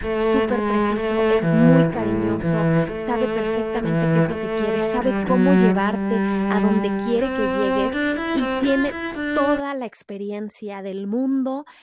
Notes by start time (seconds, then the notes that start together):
0.02 A3
0.48 G#3
0.96 A3
1.42 E3
1.92 A2
2.42 E3
2.88 A3
3.83 E3
4.30 A3
5.02 G3
5.28 F#3
5.75 G3
7.20 C4
7.92 D4
8.16 E4
8.39 C4
8.66 F4
8.90 E4
9.14 D4